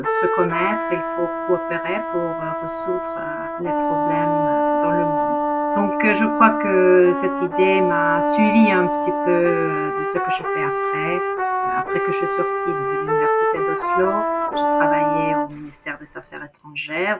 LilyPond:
\new Staff \with { instrumentName = "trombone" } { \time 4/4 \tempo 4 = 124 a'4 e'2.~ | e'2.~ e'8 d'8~ | d'1~ | d'2~ d'8 cis'4 d'8~ |
d'2.~ d'8 g'8~ | g'4 fis'8 g'2 fis'8~ | fis'8 g'2~ g'8 a'4 | g'8 f'8 e'4 d'2 | }